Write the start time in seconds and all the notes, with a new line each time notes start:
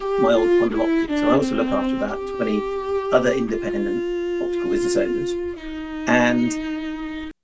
0.00 G4
0.33 F4
0.73 E4
1.08 D4
1.37 C4
2.08 G4
3.49 F4
5.56 D#4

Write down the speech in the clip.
my old pond of optics. So I also look after about 20 other independent optical business owners. And,